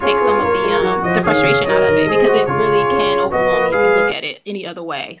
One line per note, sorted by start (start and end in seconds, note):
0.00 0.21 C#4
0.00 0.82 F4
0.00 0.42 G#4
0.00 1.02 C#5
0.21 0.42 B3
0.42 0.62 A#3
0.42 1.04 A#4
0.62 0.80 G#3
0.80 1.01 F#3
0.80 1.23 F#4
1.02 1.24 F3
1.02 1.23 C5
1.02 1.23 D#5
1.23 1.42 D#3
1.23 1.65 G#4
1.23 2.06 C#5
1.23 1.64 F5
1.42 1.63 C#3
1.64 1.87 F#3
1.64 2.08 A#4
1.64 2.45 D#5
1.87 2.04 D#3
2.04 2.46 G#3
2.04 2.27 G#4
2.04 2.50 C5
2.27 2.47 F#4
2.45 2.88 C#3
2.45 3.30 F4
2.45 3.30 G#4
2.45 3.28 C#5
2.90 3.31 C#4
3.30 3.51 B3
3.30 3.71 F#4
3.30 4.12 B4
3.30 3.71 D#5
3.51 3.71 A#3
3.71 4.12 G#3
3.71 4.12 G#4
3.71 4.12 F5